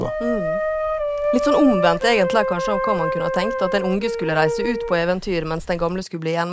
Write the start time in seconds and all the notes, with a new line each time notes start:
0.00 D#5
0.99 D5
2.00 C5
3.99 A#4